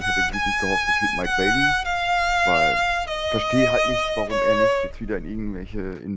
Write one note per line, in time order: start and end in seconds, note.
0.00 0.31 F#5
0.33 1.23 G#5
1.23 1.85 F#5
1.85 3.06 F5
3.06 4.29 D#5
4.29 4.91 C#5